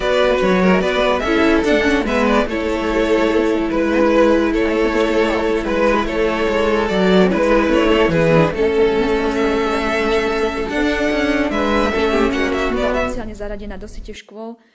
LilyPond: <<
  \new Staff \with { instrumentName = "violin" } { \time 4/4 \tempo 4 = 146 d''4 cis''4 d''4 e''4 | fis''4 e''8 d''8 cis''2~ | cis''4 b'2 cis''4~ | cis''4.~ cis''16 b'4 cis''4~ cis''16~ |
cis''8. d''4 b'4 cis''4 b'16~ | b'8. a'2 e''4~ e''16~ | e''2 fis''2 | e''2 fis''8 e''8 d''8 e''8 | }
  \new Staff \with { instrumentName = "violin" } { \time 4/4 b'4. ais'8 b'4 a'4~ | a'4 b'4 a'2~ | a'4 b'2 a'4~ | a'4.~ a'16 b'4 a'4~ a'16~ |
a'4.~ a'16 b'4. a'8 gis'16~ | gis'8. a'2.~ a'16~ | a'1 | b'4 a'8 g'8 fis'2 | }
  \new Staff \with { instrumentName = "viola" } { \time 4/4 fis'2. e'4 | d'8 cis'8 b4 e'2~ | e'1~ | e'1~ |
e'8. fis'4 e'2~ e'16~ | e'16 d'8 cis'2.~ cis'16~ | cis'2 d'2~ | d'4 cis'2 b4 | }
  \new Staff \with { instrumentName = "cello" } { \time 4/4 b4 fis4 b4 cis'4 | d'4 gis4 a2~ | a4 gis2 a4~ | a4.~ a16 gis4 a4 gis16~ |
gis8. fis4 gis4 a4 e16~ | e8. a2.~ a16~ | a2 d'4 cis'4 | gis4 a4 ais4 b4 | }
>>